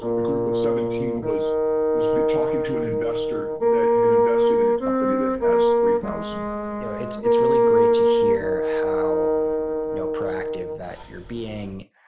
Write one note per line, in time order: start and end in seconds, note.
0.00 1.20 A#2
1.21 3.59 D#3
3.59 4.79 A#3
4.79 5.39 C4
5.39 5.99 A#3
6.02 7.22 G#3
7.22 8.39 A#3
8.39 10.79 D#3